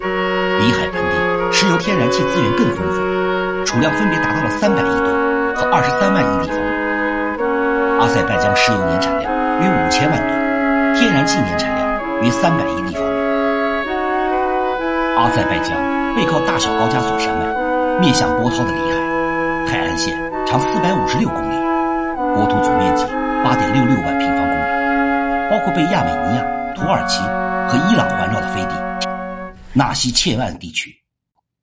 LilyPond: <<
  \new Staff \with { instrumentName = "flute" } { \time 4/4 \tempo 4 = 65 cis''1 | b'4 cis''4 dis''4 b'4 | cis''4 dis''8 e''8 fis''4 e''4 | dis''4 cis''4 e''4 fis''4 |
gis''2 fis''2 | gis''2 a''4 gis''4 | fis''4 gis''4 f''2~ | f''4 cis''2. | }
  \new Staff \with { instrumentName = "oboe" } { \time 4/4 ais'4 gis'8 ais'8 b'4 ais'4 | gis'4 fis'2 gis'4 | fis'2 gis'2~ | gis'2 cis''4. b'8~ |
b'4 cis''2 b'4~ | b'1~ | b'8 a'8 gis'2.~ | gis'4 fis'2. | }
  \new Staff \with { instrumentName = "clarinet" } { \time 4/4 fis'4 gis'4 fis'8 f'8 fis'4 | dis'4 cis'4 b8 cis'8 dis'4 | cis'4 b8 cis'8 dis'4. cis'8~ | cis'8 c'8 e'4 gis'4 fis'4 |
e'2. dis'4 | e'2 fis'4 e'4 | d'4 dis'4 cis'2 | b4 ais2. | }
  \new Staff \with { instrumentName = "bassoon" } { \time 4/4 fis4 f4 cis4 fis4 | gis4 ais4 b4 gis4 | ais4 b4 c'4 cis'4 | gis4 cis4 cis'4 dis'4 |
e'8 dis'8 cis'8 b8 a4 b4 | e2 dis'4 e'4 | b4 c'4 cis'2 | cis4 fis2. | }
>>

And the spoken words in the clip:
里海盆地石油、天然气资源更丰富，储量分别达到了三百亿吨和二十三万亿立方米。阿塞拜疆石油年产量约五千万吨，天然气年产量约三百亿立方米。阿塞拜疆背靠大小高加索山脉。面向波涛的里海，海岸线长四百五十六公里，国土总面积八点六六万平方公里，包括被亚美尼亚、土耳其和伊朗环绕的飞地纳西切万地区。